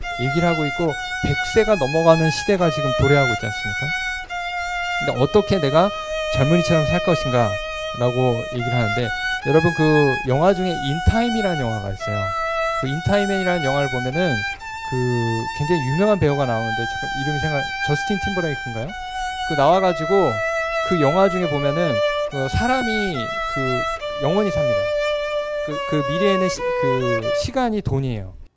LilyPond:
\new Staff \with { instrumentName = "violin" } { \time 4/4 \tempo 4 = 70 f''4 fis''4 gis''4 dis''8 f''8 | fis''4 f''4 dis''2~ | dis''2 f''8 fis''8 gis''4 | fis''2 e''4 fis''4~ |
fis''8 g''8 a''2 g''4~ | g''2 fis''4 e''4~ | e''4 d''4 fis''4 e''4 | d''2 cis''4 b'8 cis''16 d''16 | }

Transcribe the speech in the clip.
얘기를 하고 있고 100세가 넘어가는 시대가 지금 도래하고 있지 않습니까? 근데 어떻게 내가 젊은이처럼 살 것인가 라고 얘기를 하는데 여러분 그 영화 중에 인타임이라는 영화가 있어요. 그 인타임이라는 영화를 보면은 그 굉장히 유명한 배우가 나오는데 잠깐 이름이 생각 저스틴 팀버레이크인가요? 그 나와 가지고 그 영화 중에 보면은 어 사람이 그 영원히 삽니다. 그, 그 미래에는 시, 그 시간이 돈이에요.